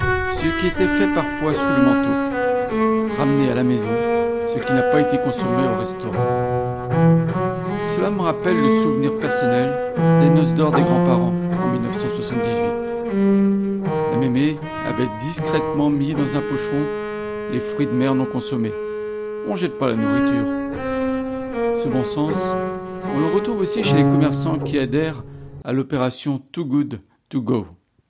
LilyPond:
\new Staff \with { instrumentName = "double bass" } { \time 4/4 \tempo 4 = 78 fis'8 e'8 d'4 cis'4 b8 a8 | gis4 ais4 b4 fis4 | b,4 e8 fis8 gis4 a4 | b4 e4 f4 fis8 gis8 |
ais4 g4 dis4 dis'4 | dis4 gis2.~ | gis2 cis'4 c'4 | ais8 gis8 fis4 gis4 cis4 | }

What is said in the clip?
ce qui était fait parfois sous le manteau, ramener à la maison ce qui n'a pas été consommé au restaurant. Cela me rappelle le souvenir personnel des noces d'or des grands-parents en 1978. La mémé avait discrètement mis dans un pochon les fruits de mer non consommés. On jette pas la nourriture. Ce bon sens, on le retrouve aussi chez les commerçants qui adhèrent à l'opération Too Good To Go.